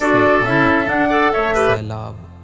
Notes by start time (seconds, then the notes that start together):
0.00 D4 F#4 A4 D5
0.43 C#4 E4 E5
0.85 D4 F#5
1.09 A4 D5
1.32 A3 C#5 E5
1.54 G4 B4